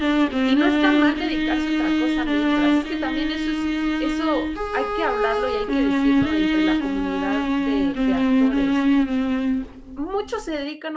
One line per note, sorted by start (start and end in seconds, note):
0.00 0.28 D4
0.31 0.57 C4
0.57 1.13 D4
1.17 2.26 D#4
2.26 2.83 D4
2.85 4.54 D#4
4.55 5.68 G#4
5.68 6.24 C#4
6.24 6.80 D#4
6.80 7.93 C#4
7.95 8.51 C4
8.51 9.06 C#4
9.06 9.62 C4